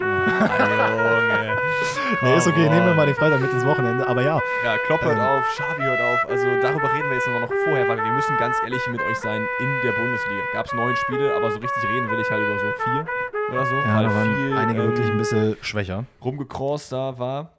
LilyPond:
\new Staff \with { instrumentName = "trumpet" } { \time 4/4 \tempo 4 = 124 fis'4 b'4 ais'4 b'4 | cis''4. b'4 ais'8 fis'4~ | fis'4 b'4. a'4 b'8 | e''4 g'4 a'8 b'4 g'8~ |
g'8 a'4. b'8 c''8 b'4~ | b'2 cis''4 gis'4 | cis''4 b'4. a'8 b'8 gis'8 | cis''4 b'4 a'8 gis'4. | }